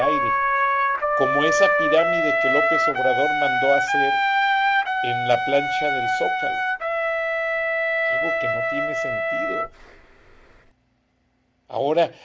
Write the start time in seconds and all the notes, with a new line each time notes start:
0.00 C#5
1.01 D5
1.97 E5
2.94 F#5
3.87 G5
4.85 F#5
6.80 E5